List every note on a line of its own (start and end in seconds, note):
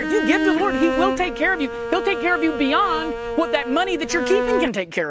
0.00 0.58 D#4
0.60 1.18 C4
1.19 4.09 A#3
4.09 4.67 B3